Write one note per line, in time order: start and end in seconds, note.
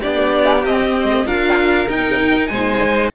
0.00 0.64 B3
0.00 0.64 D4
0.00 1.24 G4
0.00 0.63 D5
0.64 1.25 C4
0.64 1.26 C4
0.64 1.27 D#5
1.25 1.87 D4
1.25 1.88 F4
1.25 2.50 A#4
1.25 1.89 F5
1.88 2.49 D#4
1.88 3.10 D#4
1.88 2.46 G5
2.46 3.10 G#3
2.46 3.10 C5
2.46 3.08 G#5